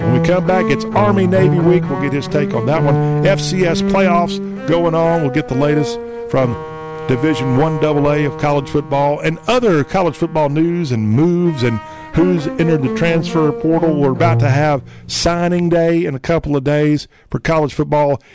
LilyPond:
\new Staff \with { instrumentName = "double bass" } { \time 4/4 \tempo 4 = 131 e4 a4 a,4 d8 e8 | fis4 g8 a8 d2 | g2 c'4 b4 | ais2 dis2~ |
dis1~ | dis1~ | dis4 dis'4. cis'8 c'8 ais8 | a8 f8 ais4 f4 ais,4 | }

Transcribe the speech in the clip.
When we come back, it's Army Navy week. We'll get his take on that one. FCS playoffs going on. We'll get the latest from Division One AA of college football and other college football news and moves and who's entered the transfer portal. We're about to have signing day in a couple of days for college football.